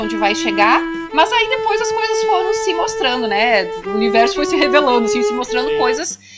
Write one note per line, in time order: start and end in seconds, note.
0.01 1.10 E4
1.10 3.82 A4
3.84 4.35 G4
4.35 4.88 F#4
4.88 5.42 G#4
5.47 6.00 A4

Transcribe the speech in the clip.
onde vai chegar, mas aí depois as coisas foram se mostrando, né, o universo foi se revelando, assim, se mostrando Sim. coisas,